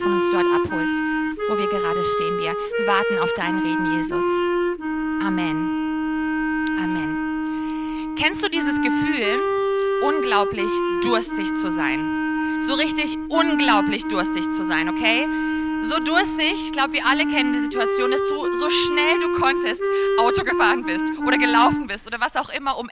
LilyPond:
\new Staff \with { instrumentName = "clarinet" } { \time 4/4 \tempo 4 = 88 f'4 dis'4 gis'2 | ais'4 dis'4 f'4 dis'4~ | dis'1~ | dis'8 d'4 g'2 f'8~ |
f'8 dis'2. d'8~ | d'8 dis'2.~ dis'8~ | dis'4 d'4 g'4 f'4~ | f'4 g'4 f'8 dis'8 d'4 | }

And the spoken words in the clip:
von uns dort abholst, wo wir gerade stehen. Wir warten auf dein Reden, Jesus. Amen. Amen. Kennst du dieses Gefühl, unglaublich durstig zu sein? So richtig unglaublich durstig zu sein, okay? So durstig, ich glaube, wir alle kennen die Situation, dass du so schnell du konntest Auto gefahren bist oder gelaufen bist oder was auch immer, um